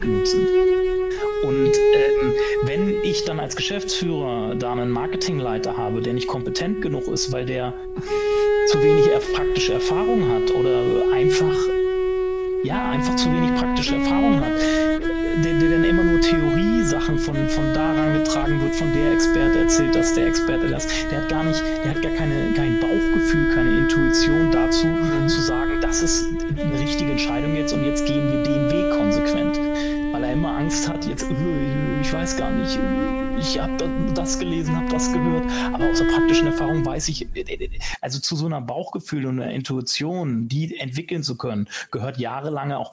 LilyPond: \new Staff \with { instrumentName = "viola" } { \time 4/4 \tempo 4 = 52 fis'4 gis'2 fis'4~ | fis'2. gis'4 | fis'2. b4 | cis'8 dis'8 e'2 dis'4 |
e'2 dis'4 e'4~ | e'2. d'4~ | d'2. c'4~ | c'2 b4 e'4 | }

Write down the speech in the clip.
genug sind. Und ähm, wenn ich dann als Geschäftsführer da einen Marketingleiter habe, der nicht kompetent genug ist, weil der zu wenig praktische Erfahrung hat oder einfach ja, einfach zu wenig praktische Erfahrung hat, der, der dann immer nur Theorie-Sachen von, von da rangetragen wird, von der Experte erzählt das, der Experte das. Der hat gar nicht, der hat gar keine, kein Bauchgefühl, keine Intuition dazu, mhm. zu sagen, das ist eine richtige Entscheidung jetzt und jetzt gehen wir den Weg konsequent. Weil er immer Angst hat, jetzt, äh, ich weiß gar nicht, ich habe das gelesen, habe das gehört, aber aus der praktischen Erfahrung weiß ich, also zu so einer Bauchgefühl und einer Intuition, die entwickeln zu können, gehört jahrelange auch